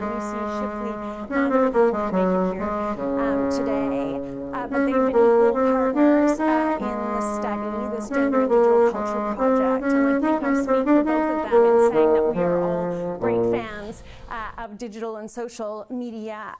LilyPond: \new Staff \with { instrumentName = "bassoon" } { \time 4/4 \tempo 4 = 141 gis2. cis'8 c'8 | ais8 gis8 fis4 gis4 cis4~ | cis2. cis'8 c'8 | ais4 c'4 d'4 dis'4 |
gis2. cis'8 c'8 | ais4 gis4 c'4 cis'4 | dis'8 cis'8 c'8 d'8 dis'4 ais4 | dis4 f2 ais,4 | }